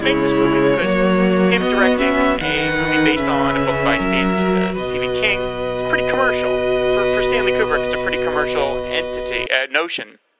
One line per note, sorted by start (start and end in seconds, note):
0.00 0.79 C#3
0.00 0.80 G#3
0.00 0.79 E4
0.00 1.57 C#5
0.81 1.60 F#3
0.81 1.60 A#3
0.81 2.40 F#4
1.57 1.97 B3
1.57 2.40 B3
1.57 1.97 D#5
1.97 2.37 C#4
1.97 2.37 E5
2.40 3.15 D#3
2.40 3.17 D#4
2.40 3.97 B4
2.40 3.15 F#5
3.15 3.94 C#3
3.15 4.35 C#4
3.15 4.73 E5
3.97 4.77 F#3
3.97 4.73 A#4
4.37 9.46 F#4
4.73 9.46 B2
4.73 9.46 B4
4.73 9.46 D#5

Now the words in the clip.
make this movie because him directing a movie based on a book by Stan, uh, Stephen King it's pretty commercial for for Stanley Kubrick. It's a pretty commercial entity uh, notion.